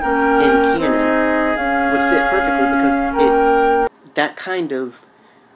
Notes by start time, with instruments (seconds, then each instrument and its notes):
0.00 bassoon A#3, clarinet C#4, oboe A#4, flute G5
0.77 bassoon C4, clarinet D#4, oboe G#4, flute D#5
1.56 bassoon C#4, clarinet C#4, flute F5
3.12 bassoon A#3, oboe A#4, flute G5